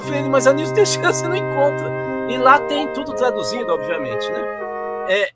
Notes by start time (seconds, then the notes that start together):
0.00 C3 D#4 G4 C5
2.04 C4
2.55 A#3
3.07 G#3 C5 D#5
4.10 G#4
4.57 F#4 A#4